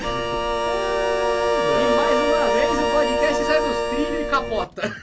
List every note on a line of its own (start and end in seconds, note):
0.00 4.64 A#3
0.00 4.64 F4
0.00 4.64 D5
0.00 4.64 A#5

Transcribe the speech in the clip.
Ah, Não, e não. mais uma vez o podcast sai dos trilhos e capota.